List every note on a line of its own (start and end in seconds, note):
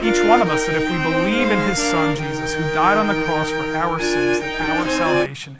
0.00 0.44 D4
0.00 0.43 F4
0.00 0.87 A#4
0.00 0.45 F5
0.44 0.87 D#4
0.44 1.75 D#4
0.44 1.31 G5
0.88 1.30 C4
0.88 1.74 C5
1.30 1.71 G#3
1.30 2.16 F5
1.71 2.14 A#3
1.71 2.15 D4
1.71 4.84 A#4
2.15 3.99 D#3
2.15 3.97 D#4
2.15 3.97 G5
3.97 4.41 D4
3.97 4.41 F4
3.97 4.40 G#5
4.40 5.05 D#4
4.40 4.62 D#4
4.40 4.83 G5
4.64 4.85 D4
4.84 5.26 C4
4.84 5.04 C5
4.84 5.26 G#5
5.04 5.26 F4
5.04 5.26 D5